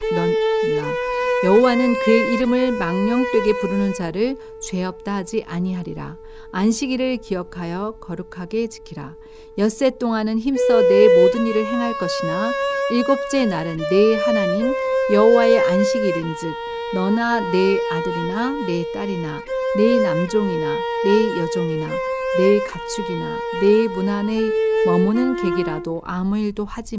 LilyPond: \new Staff \with { instrumentName = "violin" } { \time 4/4 \tempo 4 = 74 a'4 b'4 c''4 b'4~ | b'4 a'2.~ | a'1~ | a'4 b'4 cis''2~ |
cis''4 d''4 c''2 | ais'1 | c''4 ais'2 c''4 | ais'2 a'4 f'4 | }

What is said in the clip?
넌 라. 여호와는 그의 이름을 망령되게 부르는 자를 죄 없다 하지 아니하리라. 안식일을 기억하여 거룩하게 지키라. 엿새 동안은 힘써 내 모든 일을 행할 것이나 일곱째 날은 내 하나님 여호와의 안식일인즉 너나 내 아들이나 내 딸이나 내 남종이나 내 여종이나 내 가축이나 내문 안에 머무는 객이라도 아무 일도 하지